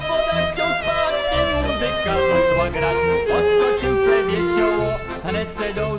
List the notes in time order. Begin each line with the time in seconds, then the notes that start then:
0.00 D#5
0.56 F5
0.81 D#5
1.09 D5
1.64 D#5
2.13 C5
2.73 A#4
3.25 G#4
3.82 G4
4.36 F4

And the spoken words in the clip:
woda chciał spać, tym muzyka zaczęła grać Podskoczył se wiesioło, se dał